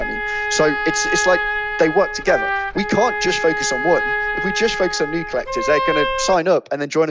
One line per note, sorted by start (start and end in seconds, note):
0.00 2.25 G#4
2.25 2.71 G4
2.74 5.45 G#4
5.45 6.36 C5